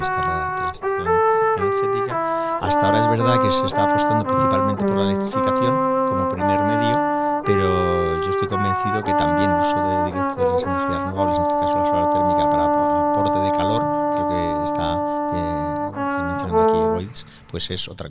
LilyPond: \new Staff \with { instrumentName = "trombone" } { \time 4/4 \tempo 4 = 113 fis'4. g'8 a'4 g'4 | e'4 d'4 c'4 d'4 | c'4 g4 c'2 | d'2 g'2 |
fis'4 d'2 cis'8 b8 | cis'4 d'2.~ | d'1~ | d'2 cis'4 a4 | }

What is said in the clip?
está la transición energética. Hasta ahora es verdad que se está apostando principalmente por la electrificación como primer medio, pero yo estoy convencido que también el uso de directo de las energías renovables, en este caso la solar térmica, para aporte de calor, creo que está eh, mencionando aquí Egoitz, pues es otra